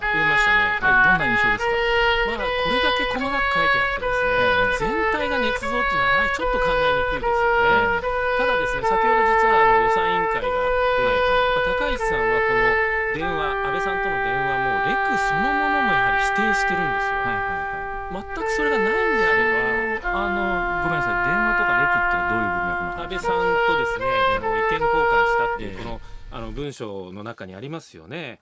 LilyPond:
\new Staff \with { instrumentName = "oboe" } { \time 4/4 \tempo 4 = 75 gis'4 fis'8 gis'8 ais'4 b'4 | cis''4 b'4 a'8 b'8 cis''4 | b'4 ais'4 b'4 a'4~ | a'4 b'2 a'4~ |
a'8 g'2.~ g'8~ | g'2. a'4~ | a'4 f'2.~ | f'4 ais'4 c''8 a'8 ais'4 | }